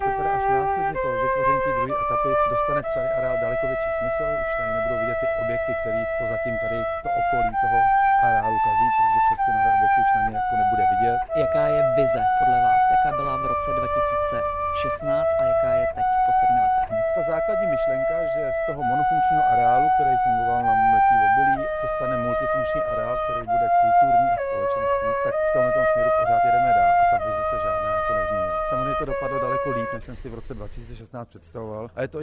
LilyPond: \new Staff \with { instrumentName = "flute" } { \time 4/4 \tempo 4 = 64 g'4 c''4 d''4 e''4~ | e''2.~ e''8 f''8 | g''4 a''4 g''4 fis''4 | e''4 fis''4 d''2 |
e''4 fis''4 e''2 | fis''2 g''4 dis''4~ | dis''4 f''4 cis''4 dis''4 | f''4 dis''2 cis''4 | }